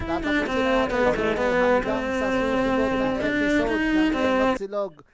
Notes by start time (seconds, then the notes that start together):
0.00 E4
0.23 D4
0.46 C4
0.90 B3
1.16 A3
1.36 B3
1.83 C4
3.21 D4
3.67 D#4
4.13 C4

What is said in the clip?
Tatapusin na natin. Comics, so hanggang Jo- sa Benson, susunod eh, na Benson. episode ng Engot Silog.